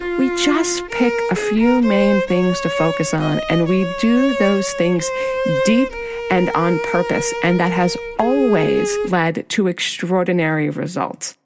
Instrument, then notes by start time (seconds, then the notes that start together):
violin
0.00 F4
0.88 A#4
1.34 G#4
1.59 A#4
1.82 C5
2.27 C#5
3.20 D#5
3.65 C#5
4.98 C5
5.89 A#4
8.19 G#4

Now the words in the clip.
we just pick a few main things to focus on and we do those things deep and on purpose. And that has always led to extraordinary results.